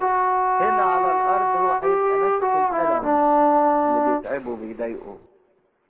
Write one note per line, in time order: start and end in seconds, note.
0.00 1.82 F#4
1.82 2.41 G4
2.41 2.71 F#4
2.71 3.02 E4
3.02 4.23 D4